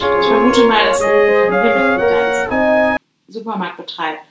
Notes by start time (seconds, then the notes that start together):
0.00 C#4 F4 G#4 C#5
0.25 C4
0.49 A#3 A#4
0.77 C#5
0.98 G#3 G#4 D#5
1.27 C5
1.48 C#4 C#5 F5
1.73 C4
1.98 A#3 A#4 F#5
2.49 C4 D#4 D#5 G#5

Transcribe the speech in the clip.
stimmt. ich vermute mal, dass irgendein Familienmitglied da diesen Supermarkt betreibt.